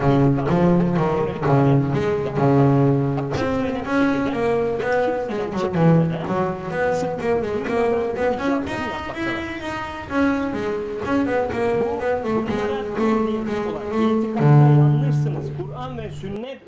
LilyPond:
\new Staff \with { instrumentName = "double bass" } { \time 4/4 \tempo 4 = 125 cis4 f4 dis4 cis4 | gis4 cis2 c'4 | cis'4 ais4 b4 gis8 fis8 | e4 fis4 b4 ais8 gis8 |
ais4 b8 cis'8 dis'4 e'4 | dis'4 cis'4 gis4 cis'8 b8 | ais4 b8 a8 gis4 a4 | gis4 a4 d2 | }